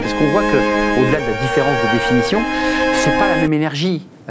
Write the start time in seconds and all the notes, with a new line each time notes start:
0.00 G#3 D#4 C5 G#5
1.16 A#3 A#4 C#5 G5
2.33 C4 D#4 C5 G#5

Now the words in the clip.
Parce qu'on voit que, au-delà de la différence de définition, c'est pas la même énergie